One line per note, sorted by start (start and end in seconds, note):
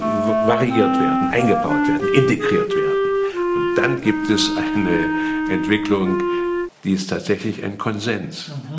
0.00 0.67 A3
0.67 1.33 C4
1.35 1.65 A#3
1.65 1.99 D4
1.99 2.32 G4
2.37 2.67 G#4
2.67 3.32 G4
3.32 3.99 F4
4.02 6.02 D#4
6.02 6.68 F4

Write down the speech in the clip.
variiert werden, eingebaut werden, integriert werden. Und dann gibt es eine Entwicklung, die ist tatsächlich ein Konsens, mhm.